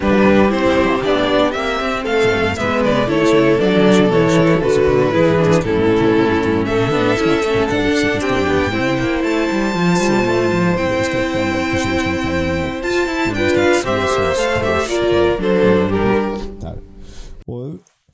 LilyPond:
<<
  \new Staff \with { instrumentName = "violin" } { \time 4/4 \tempo 4 = 117 b'4 c''4 d''4 e''4 | f''4 e''8 d''8 cis''4 d''4 | cis''4 b'2 a'4~ | a'4 e''2 fis''4 |
g''2 a''2~ | a''4 g''2.~ | g''4 a''4 g''8 f''8 e''4 | f''8 e''8 d''4 c''4 ais'4 | }
  \new Staff \with { instrumentName = "violin" } { \time 4/4 g'1 | a'4 b'4 a'2~ | a'2 gis'4 e'4~ | e'4 a'2. |
g'4 c''2.~ | c''1~ | c''2 b'4 c''4~ | c''4 ais'4 a'4 g'4 | }
  \new Staff \with { instrumentName = "viola" } { \time 4/4 d'4 e'4 d'4 c'4~ | c'4 b4 e'4 d'4 | e'4 fis'4 e'8 d'8 cis'4~ | cis'4. d'8 e'8 cis'8 d'4~ |
d'4 e'2 f'4~ | f'4 e'2.~ | e'4 f'8 e'8 f'4 g'4 | a'8 g'8 f'4 d'2 | }
  \new Staff \with { instrumentName = "cello" } { \time 4/4 g4 c'4 b4 ais8 c'8 | a4 gis4 a4 fis4 | e4 d4 e4 a,4~ | a,4 a8 b8 cis'8 a8 d'4 |
c'8 b8 c'8 ais8 a8 g8 f8 g8 | a8 f8 c'2.~ | c'4 f'8 e'8 d'4 c'8 ais8 | a4 ais4 fis4 g4 | }
>>